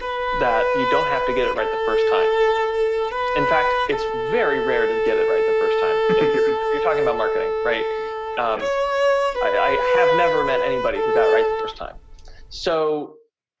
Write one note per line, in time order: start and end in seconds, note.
0.00 1.56 B4
1.57 3.11 A4
3.11 3.89 B4
3.91 8.59 A4
8.59 9.35 C#5
9.35 10.91 B4
10.94 11.72 A4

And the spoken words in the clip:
that you don't have to get it right the first time. In fact, it's very rare to get it right the first time. if, you're, if you're talking about marketing, right? Um, yes. I, I have never met anybody who got it right the first time. So